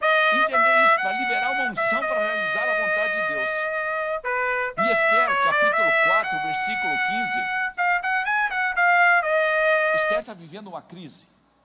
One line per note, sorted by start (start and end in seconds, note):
0.01 0.51 D#5
0.52 0.97 E5
0.97 1.72 F#5
1.76 2.00 E5
2.00 4.23 D#5
4.23 4.73 B4
4.77 5.27 E5
5.27 5.51 C#5
5.51 5.72 D5
5.72 6.22 E5
6.23 7.73 F#5
7.77 8.02 F5
8.03 8.25 F#5
8.25 8.50 G#5
8.50 8.75 F#5
8.75 9.22 F5
9.22 10.22 D#5